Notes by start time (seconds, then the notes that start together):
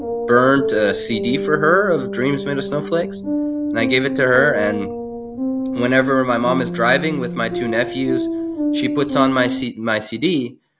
0.00 A#3
0.55 A3
1.09 G3
3.23 D4
3.77 C4
4.31 A#3
5.36 C4
6.43 F3
7.50 F4
8.04 E4
8.55 D4
9.09 C4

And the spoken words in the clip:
burnt a CD for her of Dreams Made of Snowflakes, and I gave it to her. And whenever my mom is driving with my two nephews, she puts on my C- my CD,